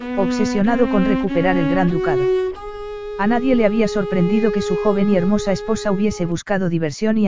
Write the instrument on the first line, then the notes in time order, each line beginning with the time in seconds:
viola
0.00 B3
0.65 C4
1.28 C#4
1.88 F#4
2.55 G#4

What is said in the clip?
obsesionado con recuperar el gran ducado. A nadie le había sorprendido que su joven y hermosa esposa hubiese buscado diversión y